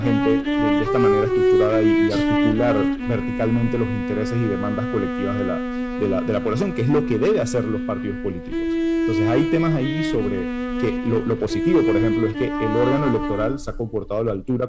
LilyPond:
\new Staff \with { instrumentName = "viola" } { \time 4/4 \tempo 4 = 141 cis'4 d'4 g'4 fis'4 | e'4 d'4 cis'4 b4~ | b1~ | b1~ |
b1 | e'2. dis'4 | b2. e'4~ | e'4 d'2. | }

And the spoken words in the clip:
gente de, esta manera estructurada y, articular verticalmente los intereses y demandas colectivas de la, de, la, de la, población, que es lo que debe hacer los partidos políticos. Entonces hay temas ahí sobre que lo, positivo, por ejemplo, es que el órgano electoral se ha comportado a la altura,